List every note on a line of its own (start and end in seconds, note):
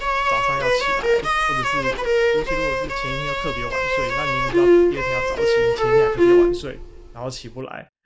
0.00 0.61 C#5
0.61 0.80 B4
0.80 1.01 C#5
1.02 1.23 A#4
1.24 1.63 D#5
1.63 1.83 C#5
1.83 1.93 C5
1.97 2.04 B4
2.04 2.45 A#4
2.46 2.87 C5
2.89 3.71 C#5
3.71 4.09 C5
4.09 4.50 C#5
4.52 4.93 F4
4.96 5.37 C5
5.37 5.77 A#4
5.77 6.17 A4
6.17 6.58 F4